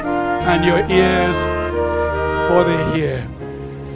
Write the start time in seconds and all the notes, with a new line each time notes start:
0.00 D4 F4 A#4 F5
0.45 D#4 G5
0.86 A3 C4 C5 F5
1.29 F4 D#5
1.70 A#3 A#4 D5
2.09 G4 D#5
2.17 D#3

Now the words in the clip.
and your ears, for the hear.